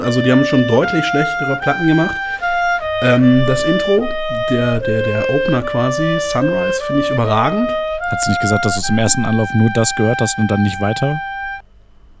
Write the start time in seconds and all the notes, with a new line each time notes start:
0.02 D5
0.80 F5
1.60 G5
2.40 F5
2.80 D#5
3.20 D5
3.99 D#5
4.80 C5
5.61 D5
6.39 C5
6.79 D5
7.23 D#5
7.99 F5
8.82 G5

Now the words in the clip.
Also die haben schon deutlich schlechtere Platten gemacht. Ähm, das Intro, der, der, der Opener quasi, Sunrise, finde ich überragend. Hast du nicht gesagt, dass du zum ersten Anlauf nur das gehört hast und dann nicht weiter?